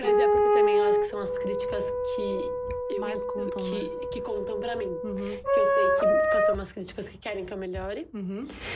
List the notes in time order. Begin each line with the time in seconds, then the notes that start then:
0.03 G#4
1.09 B4
5.44 C#5
6.00 D#5